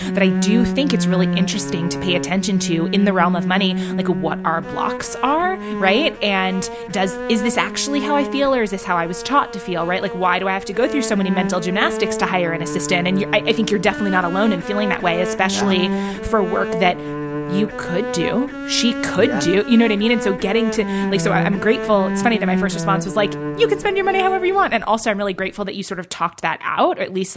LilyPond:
\new Staff \with { instrumentName = "cello" } { \time 4/4 \tempo 4 = 78 fis4 f4 cis4 fis4~ | fis2 b8 ais8 gis4 | ais4 b4 gis4 ais4~ | ais2 a8 g8 a4 |
d2 d'8 cis'8 b8 a8 | g4 a4 d4 b4 | cis'4 d'8 cis'8 b8 a8 g8 e8 | a8 g8 fis8 e8 d4 a4 | }